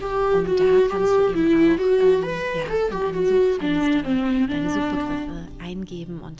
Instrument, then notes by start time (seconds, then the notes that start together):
viola
0.00 G4
0.46 F#4
0.89 G4
1.34 E4
1.78 F#4
2.22 B4
2.68 A4
2.91 G4
3.13 F#4
3.61 D4
4.03 C4
4.48 D4